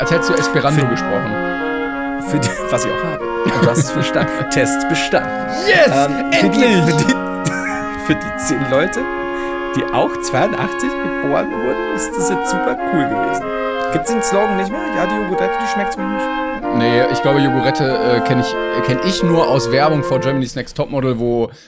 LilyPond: <<
  \new Staff \with { instrumentName = "flute" } { \time 4/4 \tempo 4 = 94 cis''4 dis''4 f''2 | dis''4 cis''4 dis''4 f''4 | fis''4 f''2 dis''4~ | dis''2 cis''2 |
gis''2. fis''4 | f''4 dis''8 f''8 g''4 gis''4 | g''4 gis''4 f''4 g''4 | f''4 dis''4 cis''4 c''4 | }
  \new Staff \with { instrumentName = "oboe" } { \time 4/4 f'4 gis'2~ gis'8 ais'8 | c''4 ais'4 gis'2~ | gis'2 ais'2 | gis'1 |
cis''2 c''4 ais'4 | gis'8 ais'8 c''4 cis''4 c''4 | cis''4 c''4 ais'2 | c''2~ c''8 ais'4 a'8 | }
  \new Staff \with { instrumentName = "clarinet" } { \time 4/4 cis'4 c'4 cis'2 | fis'4 f'4 dis'4 cis'4 | gis4 cis'2.~ | cis'4 c'4 f'2~ |
f'2~ f'8 dis'8 cis'8 dis'8 | f'8 fis'8 gis'4 ais'4 dis'4 | ais'4 dis'4 f'4 dis'4 | c'4 f'2. | }
  \new Staff \with { instrumentName = "bassoon" } { \time 4/4 ais4 gis8 fis8 f8 dis8 cis8 fis8 | gis4 ais4 c'4 cis'4 | c'4 cis'4 ais4 fis4 | gis2 cis2~ |
cis4 cis'4 a4 ais8 c'8 | cis'4 c'4 ais4 gis4 | ais4 c'4 d'4 dis'4 | a2 ais4 f4 | }
>>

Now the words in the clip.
Als hättest du Esperanto für, gesprochen. Für die, was ich auch habe. Und du hast es verstanden. Test bestanden. Yes! Ähm, endlich! Für die, für, die, für die zehn Leute, die auch 82 geboren wurden, ist das jetzt super cool gewesen. Gibt's den Slogan nicht mehr? Ja, die Jogurette, die schmeckt so himmlisch. Nee, ich glaube, Jogurette äh, kenne ich, kenn ich nur aus Werbung vor Germany's Next Topmodel, wo